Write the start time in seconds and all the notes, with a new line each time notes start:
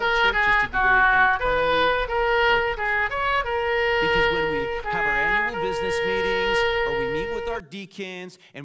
0.00 A#4
0.32 G#4
0.72 F#4
1.39 B4
2.08 A#4
2.77 G#4
3.09 C#5
3.44 A#4
4.84 G#4
5.52 A#4